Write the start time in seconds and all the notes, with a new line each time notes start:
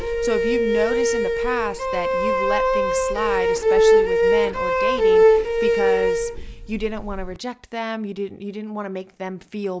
0.00 A#4
1.79 C5
3.15 A#4
3.62 A4
4.05 A#4
4.53 C5
4.98 A4
5.43 A#4